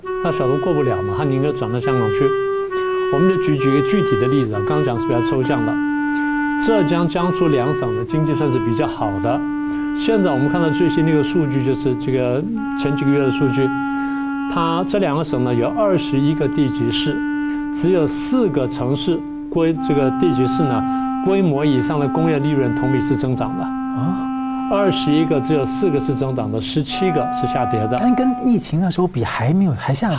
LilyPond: \new Staff \with { instrumentName = "clarinet" } { \time 4/4 \tempo 4 = 67 fis'2 g'4 fis'4 | g'4 fis'8 e'8 d'2 | fis'4 e'4 d'2~ | d'2 cis'2~ |
cis'4 d'2.~ | d'2 c'2 | d'8 c'8 d'4 c'2~ | c'2 b2 | }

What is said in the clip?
那晓得过不了嘛，他宁可转到香港去。我们就举举一个具体的例子啊，刚刚讲是比较抽象的。浙江、江苏两省的经济算是比较好的。现在我们看到最新的一个数据，就是这个前几个月的数据。它这两个省呢，有二十一个地级市，只有四个城市规这个地级市呢，规模以上的工业利润同比是增长的啊。二十一个只有四个是增长的，十七个是下跌的。但跟疫情那时候比，还没有还下跌。